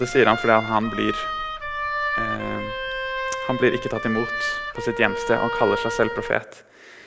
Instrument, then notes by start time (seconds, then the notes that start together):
oboe
0.00 F5
0.81 D#5
1.60 D5
2.38 C5
3.94 D5
4.74 A#4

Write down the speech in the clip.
Det sier han fordi han blir eh, Han blir ikke tatt imot på sitt hjemsted og kaller seg selv profet.